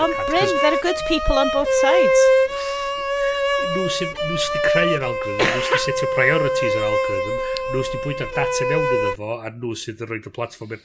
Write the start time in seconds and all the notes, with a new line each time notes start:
0.00 C#5
0.84 D#5
1.64 C5
2.48 C#5
4.16 D5
5.00 C5
8.32 B4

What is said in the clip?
Ond Bryn, there are good people on both sides nhw sydd nhw sydd wedi creu'r algorithm, nhw sydd wedi setio priorities yr algorithm, nhw sydd wedi bwydo'r data mewn iddo fo, a nhw sydd wedi rhoi y platform i'r